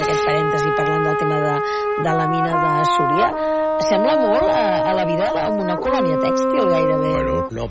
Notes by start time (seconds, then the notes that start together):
0.00 G#4
2.07 F#4
2.52 F4
3.31 D#4
5.84 C4